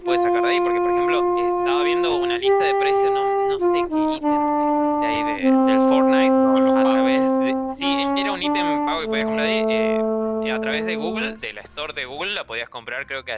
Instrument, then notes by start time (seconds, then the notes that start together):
saxophone
0.00 F4
2.39 G4
3.57 F4
3.87 D#4
4.18 D4
5.37 C4
7.76 C#4
8.38 D4
8.97 A3